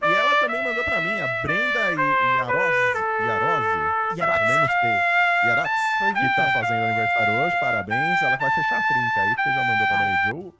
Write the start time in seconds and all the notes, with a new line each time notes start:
0.01 D5
0.48 E5
1.46 D5
1.97 C5
2.47 B4
2.94 A4
4.20 E5
4.67 F5
5.64 A5
6.14 G5
6.62 F5
7.89 G5
8.39 A5
9.37 G5